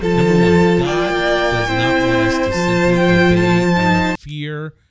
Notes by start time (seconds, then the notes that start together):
0.00 F3 F4 A4 A5
0.85 A#3 D5 G5
1.67 C4 E4 C5
2.50 F3 F4 A5
2.95 G5
3.36 A5
3.76 D#4